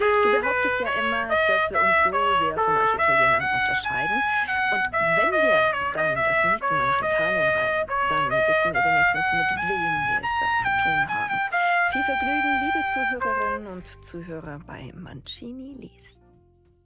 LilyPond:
\new Staff \with { instrumentName = "trumpet" } { \time 4/4 \tempo 4 = 141 gis'4 b'4 cis''4 dis''4 | e''4 cis''4 a'4 e''4 | fis''4 gis''4. fis''4 e''8~ | e''8 dis''4 cis''8 dis''8 e''4 cis''8~ |
cis''8 dis''2 cis''4 dis''8~ | dis''8 f''4 fis''4 gis''4. | ais''4 g''4 gis''8 g''8 f''4 | g''2. c''4 | }